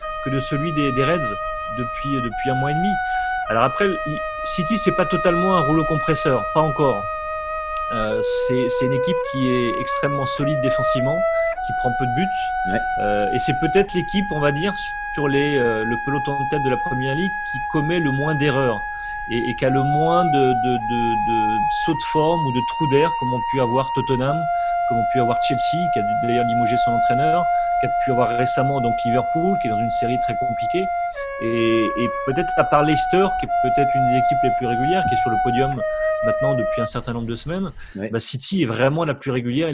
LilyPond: \new Staff \with { instrumentName = "flute" } { \time 4/4 \tempo 4 = 52 dis''2 fis''4 dis''4~ | dis''2. b'4 | cis''4 dis''8 e''8 fis''2 | gis''1~ |
gis''4 fis''4 gis''4 ais''4~ | ais''4 f''2.~ | f''2. cis''4 | fis''4 f''4 fis''4 dis''4 | }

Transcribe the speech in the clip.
que de celui des, Reds depuis, depuis un mois et demi. Alors après, City, c'est pas totalement un rouleau compresseur, pas encore. Euh, c'est une équipe qui est extrêmement solide défensivement, qui prend peu de buts. Euh, et c'est peut-être l'équipe, on va dire, sur les, le peloton de tête de la Première Ligue qui commet le moins d'erreurs et, et qui a le moins de, de, de, sauts de forme ou de trous d'air, comme ont pu avoir Tottenham, comme ont pu avoir Chelsea, qui a d'ailleurs limogé son entraîneur, qui a pu avoir récemment donc Liverpool, qui est dans une série très compliquée. Et, et peut-être à part Leicester, qui est peut-être une des équipes les plus régulières, qui est sur le podium maintenant depuis un certain nombre de semaines, bah City est vraiment la plus régulière et